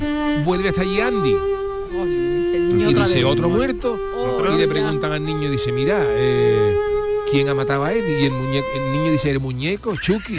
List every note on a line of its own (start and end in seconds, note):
0.00 0.45 D4
0.49 1.89 G4
1.89 3.79 F4
3.81 5.24 G4
5.24 7.85 G#4
7.85 8.30 A#4
8.30 9.25 C5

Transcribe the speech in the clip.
vuelve hasta allí Andy. Jolines, el niño Y otra dice, vez. otro muerto. Oh, y le ya. preguntan al niño, dice, mira, eh, ¿quién ha matado a Eddie? Y el, muñeco, el niño dice, el muñeco, Chucky.